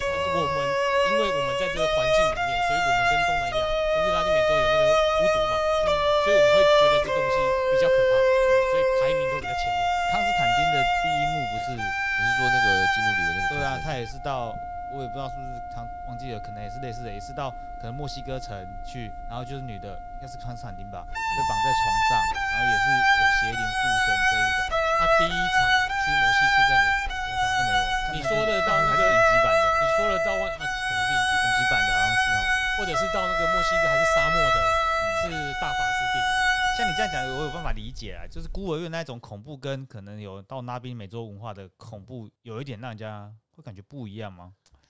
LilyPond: \new Staff \with { instrumentName = "violin" } { \time 4/4 \tempo 4 = 51 cis''4. dis''8 f''4 dis''4~ | dis''4 d''4 c''2 | f''2 g''2 | f''1~ |
f''2 a''4 g''4 | fis''4 e''8 fis''8 g''4 fis''4 | e''2 fis''2 | e''2 fis''2 | }